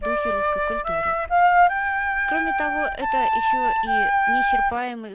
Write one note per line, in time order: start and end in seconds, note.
0.01 0.84 D5
0.84 1.26 E5
1.29 1.68 F5
1.68 2.97 G5
3.00 3.86 A5
3.86 4.72 G5